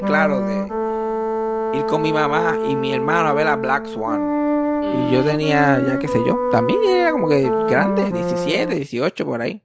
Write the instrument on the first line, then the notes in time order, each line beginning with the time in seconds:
bassoon
0.00 G3
0.68 A3
4.05 D4
5.39 C#4
6.04 B3
7.42 A3
7.75 G3
8.09 F3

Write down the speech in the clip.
claro de ir con mi mamá y mi hermano a ver a Black Swan. Y Mm. yo tenía, ya qué sé yo, también era como que grande, 17, 18 por ahí.